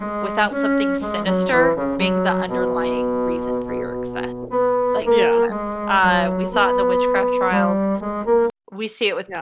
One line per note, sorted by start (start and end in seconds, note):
0.00 0.50 G#3
0.50 1.00 C#4
1.01 1.25 G#3
1.25 1.50 F#3
1.50 1.75 E3
1.75 1.98 C#3
1.98 2.47 F#3
2.47 4.47 B2
4.50 5.00 B3
5.05 5.49 A#3
5.49 5.99 G#3
6.03 6.51 F#3
6.51 7.50 B3
7.50 8.00 G3
8.00 8.25 G#3
8.25 8.50 A#3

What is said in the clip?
without something sinister being the underlying reason for your success. Like Yeah. success. Uh, we saw it in the witchcraft trials. We see it with Yeah.